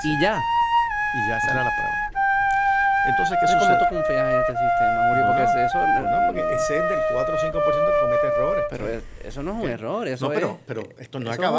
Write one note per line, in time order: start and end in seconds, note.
0.00 0.30 G#5
0.34 0.89 A#5
0.89 2.09 G#5
2.14 3.30 G5
3.30 3.90 F5
3.91 4.51 D#5
4.53 5.70 F5
5.70 6.00 G5
6.02 6.32 F5
6.33 7.52 D#5
7.52 8.72 D5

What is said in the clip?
Y ya. Y ya, esa era la prueba. Entonces, ¿qué sucede? ¿Cómo tú confías en este sistema, Julio? porque eso... Bueno, porque ese es del 4 o 5% que comete errores. Pero eso no es un error, eso no, pero, pero esto no ha acabado.